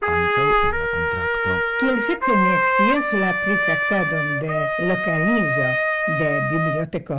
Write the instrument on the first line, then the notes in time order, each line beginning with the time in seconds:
trumpet
0.02 G#4
0.72 A#4
2.21 C5
2.95 D5
4.47 D#5